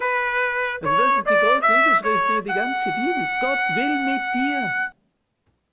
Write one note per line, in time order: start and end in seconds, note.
0.00 0.81 B4
0.84 1.25 C#5
1.25 1.61 D5
1.61 2.02 E5
2.02 2.44 C#5
2.48 4.92 F#5